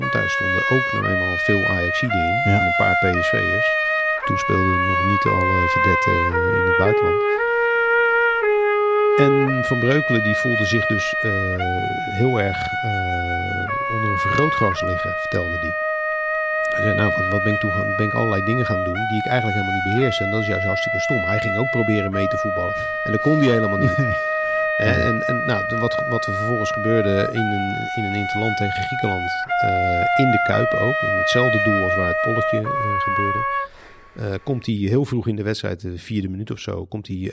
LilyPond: \new Staff \with { instrumentName = "trumpet" } { \time 4/4 \tempo 4 = 57 cis''4 dis''4 f''4 dis''4 | cis''4 c''4 ais'8 gis'8 ais'4 | gis'4 dis''2 fis''4~ | fis''4 cis''4 dis''2~ |
dis''2 fis''4 e''4~ | e''4 dis''2.~ | dis''2 fis''2 | f''4 dis''2 cis''4 | }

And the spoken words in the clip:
Want daar stonden ook nou eenmaal veel Ajaxiden in Ja. en een paar PSV'ers. Toen speelden nog niet alle vedetten in het buitenland. En Van Breukelen die voelde zich dus eh, heel erg eh, onder een vergrootgras liggen, vertelde hij. Hij zei, nou, wat, wat ben ik toen gaan, ben ik allerlei dingen gaan doen die ik eigenlijk helemaal niet beheers. En dat is juist hartstikke stom. Hij ging ook proberen mee te voetballen. En dat kon hij helemaal niet. Nee. En, en nou, wat, wat er vervolgens gebeurde in een, in een interland tegen Griekenland, eh, in de Kuip ook, in hetzelfde doel als waar het polletje gebeurde, eh, komt hij heel vroeg in de wedstrijd, de vierde minuut of zo, komt hij